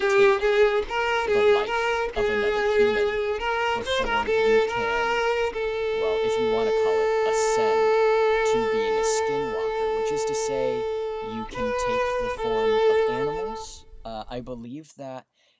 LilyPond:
\new Staff \with { instrumentName = "violin" } { \time 4/4 \tempo 4 = 141 g'4 gis'4 ais'4 gis'4 | ais'4 gis'2. | ais'4 c''8 ais'8 a'4 ais'4~ | ais'4 a'2.~ |
a'1~ | a'1~ | a'2. b'4~ | b'4 a'2. | }